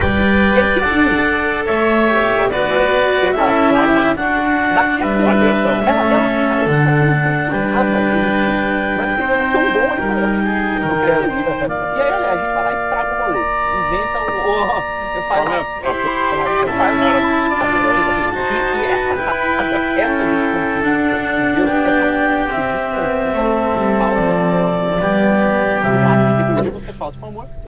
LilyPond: <<
  \new Staff \with { instrumentName = "clarinet" } { \time 4/4 \tempo 4 = 72 g''4 fis''4 e''4 d''4 | e''4 fis''4 e''2 | fis''4 g''2.~ | g''2 f''2 |
ais''2. c'''4 | a''2. g''4~ | g''4 fis''4 g''4 e''4~ | e''4 d''2 e''4 | }
  \new Staff \with { instrumentName = "oboe" } { \time 4/4 d''2 cis''4 b'4 | a'8 g'8 fis'4 b'4 a'4~ | a'4 b'2 c''4 | ais'8 gis'8 ais'8 c''8 d''2~ |
d''2. c''8. d''16 | e''4 d''4 c''8 b'4. | a'2 g'2 | a'2 g'2 | }
  \new Staff \with { instrumentName = "cello" } { \time 4/4 b'4 a'4. g'8 fis'4 | e'4 d'2 cis'4 | d'2. dis'4~ | dis'2 f'2~ |
f'2. g'4 | e'4 f'4 fis'4 e'4~ | e'4 d'2 c'4~ | c'2 b4 g4 | }
  \new Staff \with { instrumentName = "double bass" } { \time 4/4 g4 d'4 a4 b4 | cis'4 d'4 g4 a4 | d4 g2 c'4 | g4 dis4 ais2~ |
ais2. e'4 | cis'4 d'4 dis'4 e'4 | cis'4 d'4 b4 c'8 b8 | a8 g8 f4 g4 c4 | }
>>